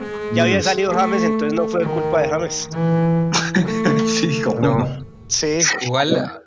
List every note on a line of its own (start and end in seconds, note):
0.00 0.91 G#3
0.93 1.84 A3
1.84 2.74 D#3
2.74 3.65 E3
3.67 4.57 A3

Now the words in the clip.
ya había salido James, entonces no fue culpa de James. Sí, como No. Sí, Igual,